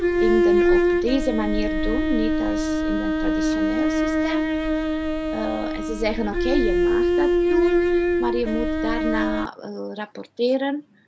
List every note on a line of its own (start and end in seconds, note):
0.00 1.05 F4
1.05 6.32 D#4
6.32 8.43 F4
8.45 9.45 D#4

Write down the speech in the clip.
dingen op deze manier doen, niet als in het traditioneel systeem. en ze zeggen, oké, je mag dat doen, maar je moet daarna uh, rapporteren,